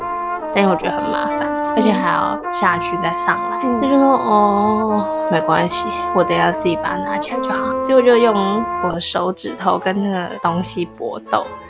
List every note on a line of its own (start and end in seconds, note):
0.00 0.40 F4
0.40 0.81 D#4
0.83 2.43 D4
2.43 4.86 F4
4.89 5.70 D#4
5.70 6.49 F4
6.49 6.87 D#4
6.87 7.28 D4
7.28 8.09 C4
8.11 8.92 F4